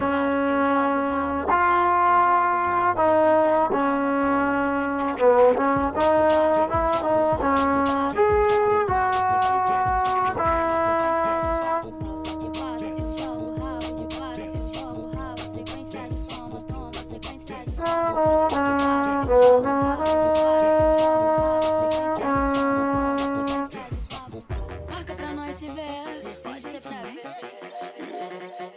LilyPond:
\new Staff \with { instrumentName = "trombone" } { \time 4/4 \tempo 4 = 81 cis'2 f'2 | dis'4 cis'2 b8 cis'8 | dis'4 e'8 dis'8 cis'4 gis'4 | fis'2 e'2 |
dis'1~ | dis'1 | e'8 dis'8 cis'4 b8 cis'8 dis'4~ | dis'2 cis'2 | }